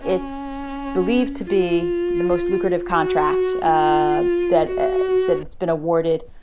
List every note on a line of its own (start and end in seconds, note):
0.01 1.45 C#4
1.46 2.90 F4
2.90 3.62 F#4
3.63 4.67 F4
4.67 5.39 F#4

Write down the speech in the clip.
It's believed to be the most lucrative contract uh, that uh, that it's been awarded